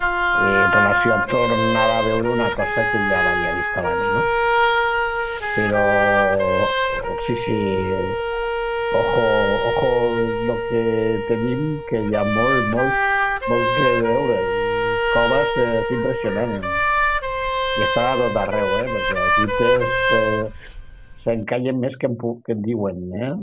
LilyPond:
\new Staff \with { instrumentName = "oboe" } { \time 4/4 \tempo 4 = 94 f'2 c''4. ais'8 | gis'2 ais'2~ | ais'8 gis'8 g'4 c''4 ais'4~ | ais'1~ |
ais'2. d''4 | g'4 c''4 ais'2~ | ais'2 d''4 c''4~ | c''4 b'8 c''8 d''8 b'8 c''4 | }